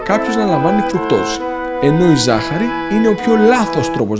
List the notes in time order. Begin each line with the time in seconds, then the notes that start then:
0.00 A4 E5
0.06 C4 E4
0.25 F#5
0.47 B3 B4 G5
0.92 A3 C5 F#5
1.36 B3 B4
1.83 D#4
2.25 E3 E4 G#5
3.15 B3 D#4 F#5
3.57 E3 E4 G#5